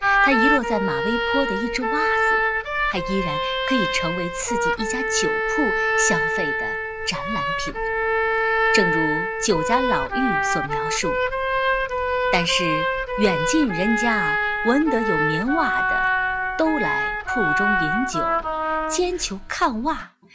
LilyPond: \new Staff \with { instrumentName = "oboe" } { \time 4/4 \tempo 4 = 101 g'8 a'8 ais'2 a'4~ | a'8 d''8 c''2~ c''8 ais'8 | a'1 | cis''4 a'2. |
b'4 g'4 a'8 b'8 c''4 | b'4 c''4 b'4 gis'4~ | gis'4 a'4 fis'2 | gis'4 fis'4. e'8 dis'4 | }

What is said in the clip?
她遗落在马嵬坡的一只袜子，还依然可以成为刺激一家酒铺消费的展览品。正如酒家老妪所描述：“但是远近人家闻得有棉袜的，都来铺中饮酒，兼求看袜。